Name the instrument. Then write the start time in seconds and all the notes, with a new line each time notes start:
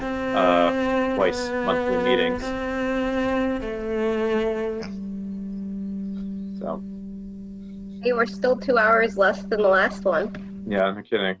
cello
0.00 C4
1.21 B3
2.41 C4
3.61 A3
4.80 G3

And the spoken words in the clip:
uh, twice monthly meetings. Yeah. So Hey, we're still two hours less than the last one. yeah, no kidding.